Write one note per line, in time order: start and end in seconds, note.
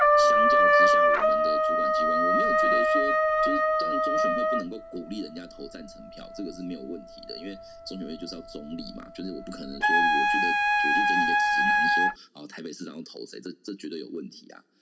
0.00 1.15 D5
1.21 4.64 D#5
4.64 9.80 E5
9.80 12.11 G#5